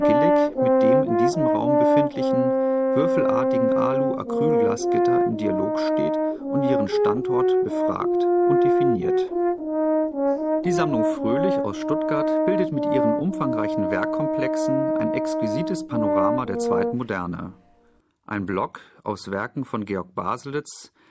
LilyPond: \new Staff \with { instrumentName = "horn" } { \time 4/4 \tempo 4 = 113 d'4 c'4 f'8 dis'8 d'4 | c'1 | ais4 f'4 dis'2 | cis'4 gis'8 fis'4 dis'8 f'4~ |
f'4 fis'8 f'8 dis'4 cis'8 dis'8 | f'8 dis'8 cis'4 dis'2 | d'4 dis'2.~ | dis'2 d'4 ais4 | }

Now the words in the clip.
Gillig mit dem in diesem Raum befindlichen würfelartigen Alu-Acrylglasgitter im Dialog steht und ihren Standort befragt und definiert. Die Sammlung Fröhlich aus Stuttgart bildet mit ihren umfangreichen Werkkomplexen ein exquisites Panorama der zweiten Moderne. Ein Block aus Werken von Georg Baselitz,